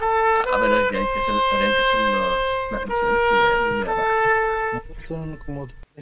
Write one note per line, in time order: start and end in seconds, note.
0.00 0.45 A4
0.45 0.92 B4
0.92 2.86 C5
2.89 3.85 A#4
3.87 4.83 A4